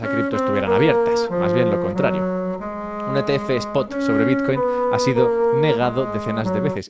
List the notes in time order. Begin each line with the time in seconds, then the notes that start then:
0.02 C#4
0.31 C4
0.65 A#3
1.29 F3
1.94 F#3
2.59 G#3
3.88 C#4
4.53 B3
5.13 A#3
5.80 G#3
6.43 F#3